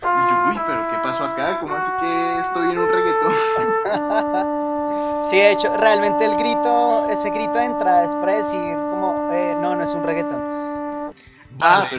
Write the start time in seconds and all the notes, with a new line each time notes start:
0.03 F4
0.55 E4
1.67 F#4
2.75 A4
3.91 D4